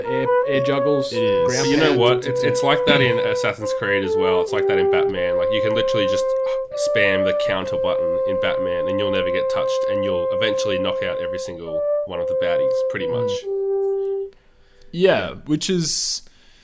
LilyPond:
\new Staff \with { instrumentName = "horn" } { \time 4/4 \tempo 4 = 134 ais'8 b'8 cis''4. b'4 ais'8 | fis'4 b'2. | c''8 b'8 a'4 g'4. c''8~ | c''2. d''4~ |
d''4 c''2.~ | c''1~ | c''2 d''4 c''4~ | c''4 b'4 g'2 | }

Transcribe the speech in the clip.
of air air juggles. It is. Ground you know what? tick, tick, It's it's like that in Assassin's Creed as well. It's like that in Batman. Like you can literally just spam the counter button in Batman, and you'll never get touched, and you'll eventually knock out every single one of the baddies, pretty much. Yeah, which is